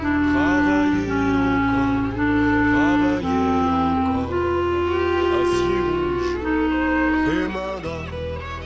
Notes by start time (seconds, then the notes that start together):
0.00 D4
1.06 C#4
2.14 D4
3.20 C4
4.28 F4
6.41 D#4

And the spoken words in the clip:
travailler encore travailler encore, acier rouge d'or,